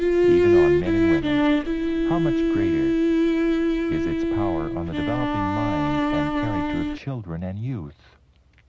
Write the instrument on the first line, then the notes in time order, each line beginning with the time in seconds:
viola
0.00 F4
0.85 E4
1.22 D4
1.66 E4
4.92 D4